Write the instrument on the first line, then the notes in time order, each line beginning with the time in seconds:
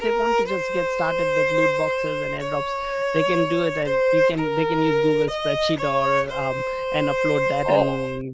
violin
0.00 A#4
0.45 C5
2.40 C#5
3.85 C5
4.37 A#4
5.27 D#5
5.78 C#5
6.29 C5